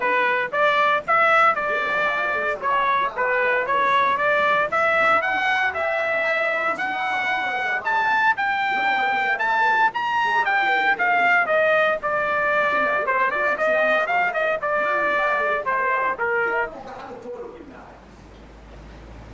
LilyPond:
\new Staff \with { instrumentName = "trumpet" } { \time 4/4 \tempo 4 = 115 b'4 d''4 e''4 d''4~ | d''4 cis''4 b'4 cis''4 | d''4 e''4 fis''4 e''4~ | e''4 fis''2 a''4 |
g''2 a''4 ais''4 | g''4 f''4 dis''4 d''4~ | d''4 c''8 d''8 dis''4 f''8 dis''8 | d''2 c''4 ais'4 | }